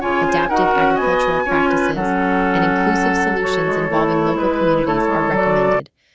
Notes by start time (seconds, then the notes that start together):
0.00 C#3 F4 C#5 G#5
0.28 C5
0.48 D#4 F#4 A#4 F#5
0.75 C#4
0.94 B3 D#5 G#5
1.45 C#4 F4 C#5
1.69 B4
1.94 F#3 C#4 A4 F#5
3.39 F#4 C#5
3.66 G#3
3.89 A3 E4
4.34 G#3 B4
4.85 A3 A4 C#5
5.07 G#3
5.30 F#3 F#4 D5